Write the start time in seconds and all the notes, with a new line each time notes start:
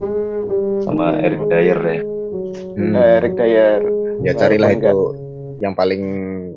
0.00 G#3
0.48 G3
0.89 D#3
1.38 G#3
2.31 F#3
2.78 F3
3.26 F#3
3.72 G#3
4.19 C#3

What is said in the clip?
sama Ya. Eric Dyer ya Hmm. eh, Eric Dyer. ya carilah walaupun itu yang paling